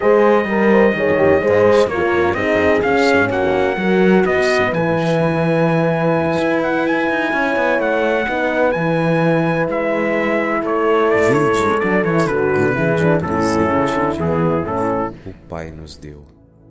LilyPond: <<
  \new Staff \with { instrumentName = "trumpet" } { \time 4/4 \tempo 4 = 127 dis''1 | cis''4 dis''4 f''4 fis''4~ | fis''4 dis''4 gis''2~ | gis''2 fis''8 gis''4.~ |
gis''8 fis''2 gis''4.~ | gis''8 e''2 cis''4 d''8 | cis''4 d''8 cis''8 b'2 | a'2 gis'4 a'4 | }
  \new Staff \with { instrumentName = "horn" } { \time 4/4 c''4 ais'8 c''8 cis''4 c''4 | ais'4 gis'2 fis'4 | ais'4 b'2.~ | b'2.~ b'8 cis''8~ |
cis''4. b'2~ b'8~ | b'2~ b'8 a'4.~ | a'2. gis'4 | e'1 | }
  \new Staff \with { instrumentName = "horn" } { \time 4/4 gis'4 ais'4 gis'8 g'8 gis'4 | f'4 dis'4 cis'2 | fis'2 e'2~ | e'1~ |
e'4. dis'4 e'4.~ | e'1~ | e'4 d'8 e'8 fis'4 e'8 d'8 | cis'2 b4 cis'4 | }
  \new Staff \with { instrumentName = "cello" } { \time 4/4 gis4 g4 dis4 gis4 | ais4 c'4 cis'4 ais4 | fis4 b4 e2~ | e4. e'4. dis'8 cis'8 |
b8 a4 b4 e4.~ | e8 gis2 a4.~ | a8 gis8 fis8 e8 d4 e4 | a,4 cis8 d8 e4 a,4 | }
>>